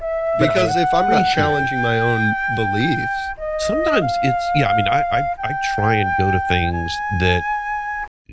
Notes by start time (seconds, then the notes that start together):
0.00 E5
0.67 F#5
1.33 G5
3.37 D#5
4.01 F5
5.37 G5
6.71 G#5